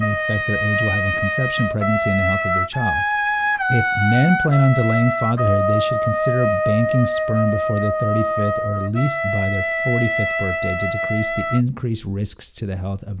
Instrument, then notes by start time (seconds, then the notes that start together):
trumpet
0.00 D#5
1.80 E5
2.72 G#5
3.58 F#5
4.50 E5
5.36 D#5
8.94 E5